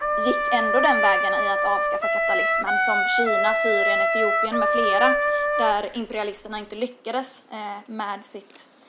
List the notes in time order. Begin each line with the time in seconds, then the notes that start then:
0.00 D5
2.01 E5
2.66 F#5
3.26 E5
4.51 D5